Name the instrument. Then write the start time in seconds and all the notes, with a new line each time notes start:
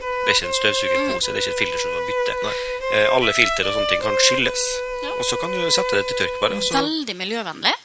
violin
0.00 B4
0.41 C5
1.21 B4
2.80 C5
3.21 E5
3.61 D5
4.00 C5
4.41 B4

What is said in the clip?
Det er ikke en støvsugerpose, det er ikke et filter som du må bytte. Nei. Eh, alle filter og sånne ting kan skylles. Ja. Og så kan du sette det til tørk bare. Også... Veldig miljøvennlig.